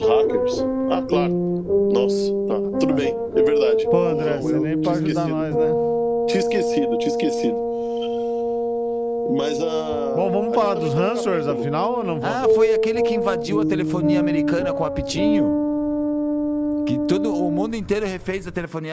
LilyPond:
\new Staff \with { instrumentName = "tuba" } { \time 4/4 \tempo 4 = 109 a8 b8 c'4 f4 g4~ | g4 c'8 ais8 a4 ais4 | dis2 ais2~ | ais1~ |
ais1~ | ais2~ ais8 a4 ais8~ | ais8 dis4 d'4 cis'4 d'8~ | d'1 | }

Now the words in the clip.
hackers. Ah, claro. Nossa, tá. Tudo bem, é verdade. Pô, André, Burrão, você eu nem pode ajudar esquecido. nós, né? Tinha esquecido, tinha esquecido. Mas a. Bom, vamos a falar dos capítulo. afinal, ou não vamos? Ah, foi aquele que invadiu a telefonia americana com o apitinho? Que todo o mundo inteiro refez a telefonia